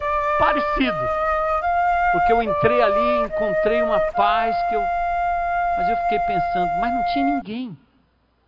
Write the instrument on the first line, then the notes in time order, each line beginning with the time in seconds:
flute
0.00 D5
0.83 D#5
1.61 F5
2.45 D5
3.29 D#5
4.13 F5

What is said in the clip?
parecido. Porque eu entrei ali, encontrei uma paz que eu mas eu fiquei pensando, mas não tinha ninguém.